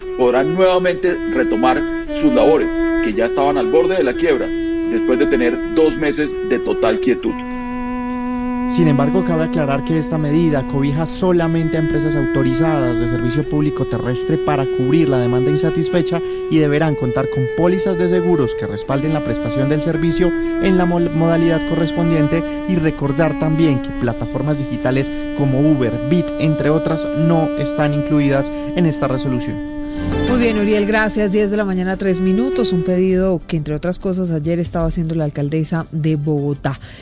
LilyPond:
\new Staff \with { instrumentName = "viola" } { \time 4/4 \tempo 4 = 58 fis'4 e'4 d'8 e'8 fis'4 | e'2 fis'4 b4~ | b2. e'4~ | e'4 fis'2.~ |
fis'16 a'2 d'4 e'8.~ | e'16 d'2 cis'4 d'8.~ | d'1~ | d'2. fis'4 | }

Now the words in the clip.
podrán nuevamente retomar sus labores, que ya estaban al borde de la quiebra, después de tener dos meses de total quietud. Sin embargo, cabe aclarar que esta medida cobija solamente a empresas autorizadas de servicio público terrestre para cubrir la demanda insatisfecha y deberán contar con pólizas de seguros que respalden la prestación del servicio en la modalidad correspondiente y recordar también que plataformas digitales como Uber, Bit, entre otras, no están incluidas en esta resolución. Muy bien, Uriel, gracias. 10 de la mañana, 3 minutos. Un pedido que, entre otras cosas, ayer estaba haciendo la alcaldesa de Bogotá.